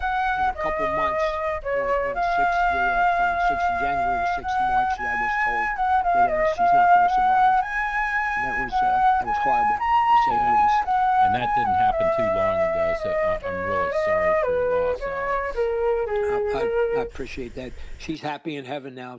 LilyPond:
\new Staff \with { instrumentName = "flute" } { \time 4/4 \tempo 4 = 112 fis''4 dis''2 cis''4 | f''1~ | f''16 fis''4 gis''4. fis''8 f''8 dis''16~ | dis''16 f''4 fis''4 gis''4.~ gis''16~ |
gis''16 fis''4 gis''4 ais''4 gis''8.~ | gis''16 fis''4 gis''8 fis''8 e''4.~ e''16~ | e''16 dis''8. cis''4 dis''4 b'4 | cis''4 ais'4 gis'4 ais'4 | }